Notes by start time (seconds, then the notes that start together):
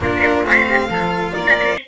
0.00 A#3 D4 F4 A#4
0.44 A3 C4 F5
0.66 G4
0.88 F3 F4 A4
1.31 A#3 A#4 D5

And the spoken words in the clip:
was sehr breit ist. Und natürlich